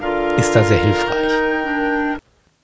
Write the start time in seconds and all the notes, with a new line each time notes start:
0.00 D3 F4 A#4 F5
1.06 D#3 G5
1.13 D#4
1.63 D4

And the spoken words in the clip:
ist da sehr hilfreich.